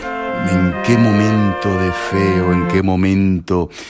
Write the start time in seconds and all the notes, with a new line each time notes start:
0.00 A3 C4 C5 F5
0.34 F3
0.71 G3 F4 D#5
1.07 A3
1.37 A#3 D5
1.75 A#4
2.10 F3 C5
2.46 A4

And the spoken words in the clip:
en qué momento de fe o en qué momento